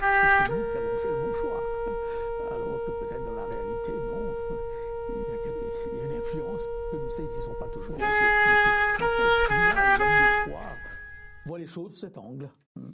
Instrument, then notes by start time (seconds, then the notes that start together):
oboe
0.00 G4
0.48 A#4
7.99 G#4
9.00 A#4
9.49 G#4
9.75 G4
9.98 G#4